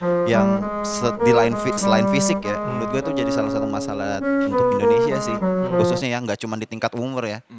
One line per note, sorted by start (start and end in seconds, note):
0.01 0.31 F3
0.32 0.60 G3
0.60 1.18 G#3
1.18 1.48 A#3
1.50 1.80 G#3
1.80 2.40 G3
2.42 3.00 G#3
3.00 4.19 C#3
4.19 4.49 C#4
4.50 4.80 B3
4.80 5.09 A#3
5.09 5.39 G#3
5.40 5.69 F#3
5.69 5.99 F3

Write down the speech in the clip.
yang di lain fi- selain fisik ya menurut gua itu jadi salah satu masalah untuk Indonesia sih. Khususnya ya nggak cuma di tingkat umur ya.